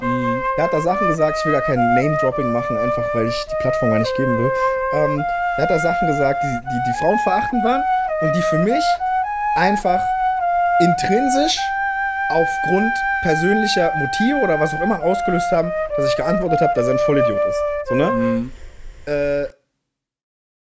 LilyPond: \new Staff \with { instrumentName = "flute" } { \time 4/4 \tempo 4 = 104 c''4. d''8 dis''4 f''8 dis''8 | d''2 dis''4 c''4~ | c''4 f''2~ f''8 fis''8 | gis''4 fis''4 dis''4 f''8 fis''8 |
gis''4 fis''4 f''4 fis''4 | g''1~ | g''2 f''4 dis''8 d''8 | dis''8 f''8 d''2 c''4 | }